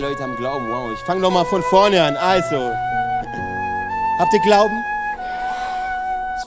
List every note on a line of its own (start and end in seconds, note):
0.00 1.28 C#5
1.28 1.93 B4
1.93 2.58 E5
2.58 3.22 F#5
3.24 3.88 G#5
3.88 4.50 A5
4.50 5.15 G#5
5.16 6.43 F#5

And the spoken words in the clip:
Leute haben Glauben. Wow, ich fange nochmal von vorne an. Also, habt ihr Glauben? Ist